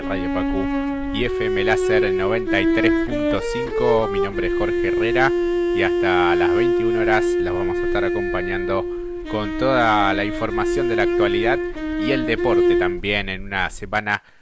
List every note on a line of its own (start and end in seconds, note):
0.00 1.24 C#4
1.24 2.46 F#4
2.46 3.08 E4
3.10 3.38 D4
3.38 3.69 A#4
3.70 4.00 A4
4.00 4.31 G4
4.33 9.24 F4
9.24 10.48 D#4
10.48 11.72 F4
11.75 12.36 D#4
12.36 12.98 F4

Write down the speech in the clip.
Radio Pacú y FM Láser 93.5. Mi nombre es Jorge Herrera y hasta las 21 horas las vamos a estar acompañando con toda la información de la actualidad y el deporte también en una semana